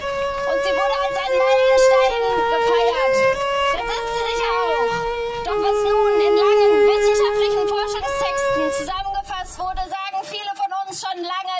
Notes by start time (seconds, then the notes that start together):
0.00 C#5
1.26 C5
2.09 A#4
2.94 C5
3.35 C#5
3.78 A#4
5.46 G#4
8.02 C#5